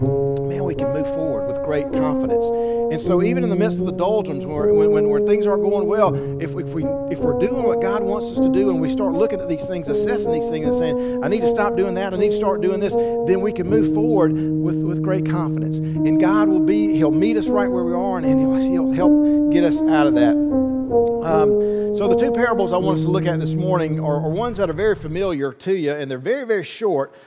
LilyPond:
\new Staff \with { instrumentName = "tuba" } { \time 4/4 \tempo 4 = 79 cis4 cis'4. c'8 ais4 | f4 fis4 gis2 | cis4 cis'8 b8 ais4 c'4 | cis'4 gis8 ais8 b4 ais4 |
gis4 ais4 dis2~ | dis4 dis'2 b4 | c'4 d'4 dis'8 d'8 c'8 ais8 | gis4 ais4 dis2 | }